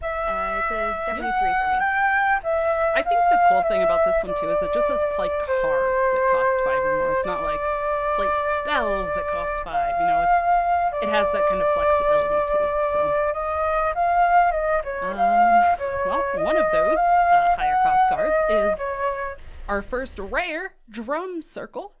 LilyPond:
\new Staff \with { instrumentName = "flute" } { \time 4/4 \tempo 4 = 99 e''2 fis''4 g''4 | e''4 f''4 e''4 d''4~ | d''4 c''2. | d''1 |
f''2 d''2~ | d''2 dis''4 f''4 | dis''8 cis''8 f''4 cis''4 dis''4 | f''4 fis''4 dis''4 cis''4 | }